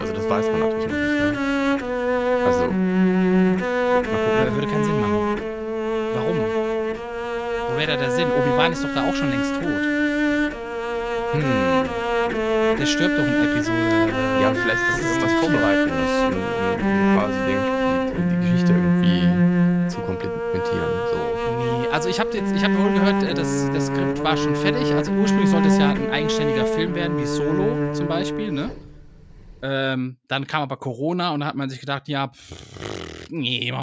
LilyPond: \new Staff \with { instrumentName = "cello" } { \time 4/4 \tempo 4 = 67 a4 d'8 cis'8 b4 fis4 | b8 a8 gis4 a4.~ a16 ais16~ | ais8. b4 cis'4 d'4 ais16~ | ais8. c'8 ais8 a8 d'4 e'8 c'16~ |
c'16 f'8 e'8 d'8 c'8 ais8 g8 c'8.~ | c'16 f2 ais4.~ ais16~ | ais4 g4 cis4 d4 | g4 a4 d2 | }